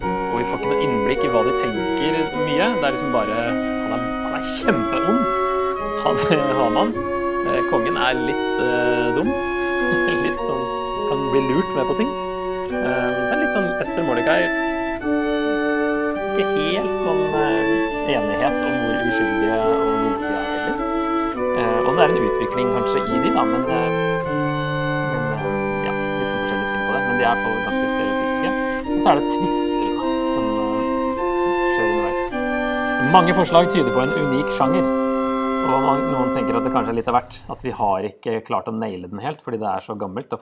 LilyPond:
<<
  \new Staff \with { instrumentName = "oboe" } { \time 4/4 \tempo 4 = 52 fis''1 | e''4 dis''4 cis''4 fis''4 | gis''4 ais''2 g''4 | a''4 fis''4 g''8 a''4. |
g''4 e''8 fis''8 e''8 d''4 e''8~ | e''8 g''8 fis''4 g''2~ | g''4 ais''2 a''4 | g''4 f''4 e''2 | }
  \new Staff \with { instrumentName = "saxophone" } { \time 4/4 ais'8 b'8 cis''8 ais'8 b'8 cis''8 dis''4 | cis''4. c''8 cis''4 ais'4 | cis''2. d''4 | e''4 d''2 cis''8 d''8~ |
d''8 a'2 b'4. | a'16 c''4.~ c''16 b'2 | c''4 ais'4 c''2 | d''4 c''8 b'8 c''2 | }
  \new Staff \with { instrumentName = "viola" } { \time 4/4 cis'4 fis'8 e'8 dis'2 | e'8 fis'8 gis'8 dis'8 f'4 fis'4 | f'4 fis'2. | e'4 a'4 g'8 fis'8 e'8 d'8~ |
d'8 e'8 cis'8 d'8 e'8 fis'4 g'8 | e'8 a'8 d'2. | dis'4 f'4 c'4 f'4 | d'4 g'2. | }
  \new Staff \with { instrumentName = "tuba" } { \time 4/4 fis8 gis8 ais8 fis8 b4 c'4 | cis'4 gis4 cis'4 dis'4 | cis'8 b8 ais8 gis8 fis4 b4 | cis'4 d'4 g4 a4 |
b8 cis'8 a8 d'8 cis'8 b8 a8 g8 | c'8 e8 d4 g2 | c'4 d'4 e'4 f'4 | b4 g4 c'2 | }
>>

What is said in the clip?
Og vi får ikke noe innblikk i hva de tenker mye. Det er liksom bare Han er, han er kjempeond, han Haman. Eh, kongen er litt uh, dum. litt sånn Kan bli lurt med på ting. Um, så er det litt sånn Ester Mordekai ikke helt sånn eh, enighet om hvor uskyldige og gode de er heller. Eh, og det er en utvikling kanskje i de, da, men, eh, men ja, litt sånn forskjellig syn på det. Men de er i hvert fall ganske stereotypiske. Og så er det tvister da, som skjer underveis. Mange forslag tyder på en unik sjanger. Og noen tenker at det kanskje er litt av hvert. At vi har ikke klart å naile den helt fordi det er så gammelt og